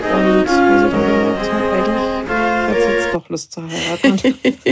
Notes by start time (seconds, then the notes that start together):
0.00 C4 D#4 G#4 D#5
0.22 F#4
0.45 C#4 F4 F5
0.89 F#3 A#4 D#5
1.35 G#3 C4 G#4
2.27 A3 F4 C5 F5
2.70 A#3 A#4 C#5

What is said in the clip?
Und wo sie dann gemerkt hat, eigentlich hat sie jetzt doch Lust zu heiraten.